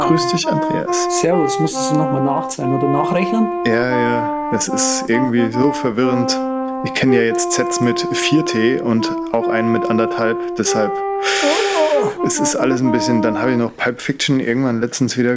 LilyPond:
\new Staff \with { instrumentName = "saxophone" } { \time 4/4 \tempo 4 = 141 f'4 dis'4 f'4 g'4 | c'2 f'2~ | f'4 d'2 c'4 | d'8 c'8 d'4 c'2~ |
c'8 g'8 f'2.~ | f'4 e'4 f'2~ | f'4 g'2. | gis'8 f'8 d'8 dis'16 f'16 dis'2 | }